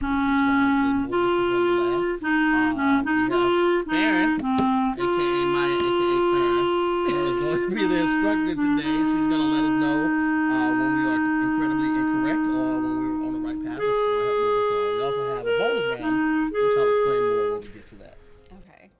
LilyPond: \new Staff \with { instrumentName = "clarinet" } { \time 4/4 \tempo 4 = 109 cis'2 f'2 | dis'4 cis'8 dis'8 f'4 dis'4 | c'4 f'2.~ | f'2 dis'4. d'8 |
dis'1~ | dis'1~ | dis'4 gis'2. | ais'4 dis'4 gis'2 | }